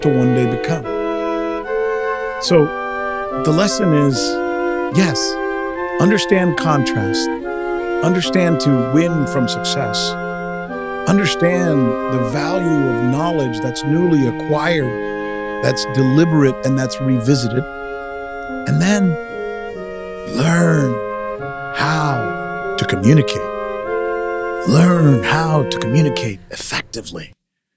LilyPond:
<<
  \new Staff \with { instrumentName = "clarinet" } { \time 4/4 \tempo 4 = 73 b'4 e''4 fis''4 g''4 | e''4 f''4 g''4 a''4 | g''4 f''4 e''4 f''4~ | f''4 g''4 dis''4 f''4 |
g''2 gis''2 | dis''4 f''2. | dis''2 f''2 | dis''4 f''4 cis''4 c''4 | }
  \new Staff \with { instrumentName = "flute" } { \time 4/4 fis'4 b'4 c''4 d''4~ | d''8 c''8 b'4 c''2~ | c''8 ais'8 gis'8 ais'8 c''2~ | c''4 d''4 c''4 ais'4~ |
ais'2 c''2~ | c''4 cis''2.~ | cis''4 c''4 cis''2 | c''2~ c''8 ais'4 a'8 | }
  \new Staff \with { instrumentName = "viola" } { \time 4/4 dis'4 e'4 a'4 g'4~ | g'4 f'4 g'4 f'4 | e'4 f'4 g'4 gis'4~ | gis'4 g'2 f'4 |
dis'1 | gis'2. ais'4~ | ais'4 gis'2.~ | gis'8 g'8 f'2. | }
  \new Staff \with { instrumentName = "tuba" } { \time 4/4 a4 gis4 a4 b4 | c'4 d'4 e'4 f'4 | c'4 cis'4 c'4 f4~ | f4 b4 c'4 d'4 |
dis'4 dis4 gis2~ | gis4 cis'4. c'8 ais8 gis8 | fis4 gis4 cis8 dis8 f8 g8 | gis4 a4 ais4 f4 | }
>>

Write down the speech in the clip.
to one day become. So the lesson is yes, understand contrast, understand to win from success, understand the value of knowledge that's newly acquired, that's deliberate, and that's revisited. And then learn how to communicate. Learn how to communicate effectively.